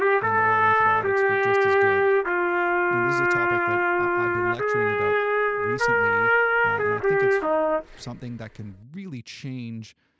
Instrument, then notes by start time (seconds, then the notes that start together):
trumpet
0.00 G4
0.22 A4
1.03 G4
2.25 F4
4.59 G#4
5.79 A#4
6.78 G#4
7.03 G4
7.42 D#4